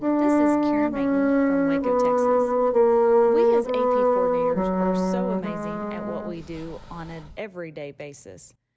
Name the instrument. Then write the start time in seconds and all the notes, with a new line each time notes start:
bassoon
0.00 D4
0.91 C#4
1.81 B3
2.72 A#3
3.64 B3
4.54 F#3
5.42 G#3